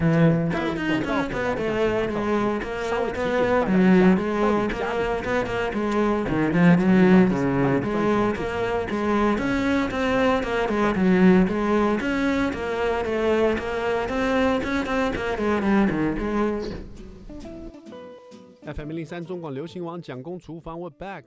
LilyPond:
\new Staff \with { instrumentName = "cello" } { \time 4/4 \tempo 4 = 115 e4 e'8 dis'8 cis'8 b8 a4 | gis4 ais4 b4 fis4 | gis4 ais4 b8 ais8 gis4 | dis8 f8 fis4 cis4 gis4 |
ais4 gis4 cis'4 c'4 | ais8 gis8 fis4 gis4 cis'4 | ais4 a4 ais4 c'4 | cis'8 c'8 ais8 gis8 g8 dis8 gis4 | }